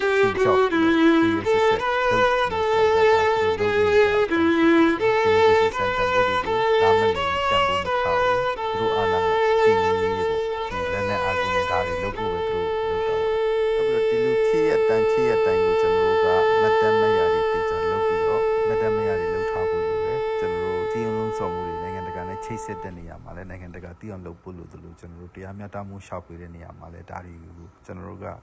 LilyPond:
\new Staff \with { instrumentName = "violin" } { \time 4/4 \tempo 4 = 84 g'8 fis'8 e'4 a'8 b'4 a'8~ | a'4 gis'4 e'4 a'4 | b'4 a'4 cis''4 b'4 | a'2. b'4~ |
b'4 a'2.~ | a'1~ | a'1~ | a'1 | }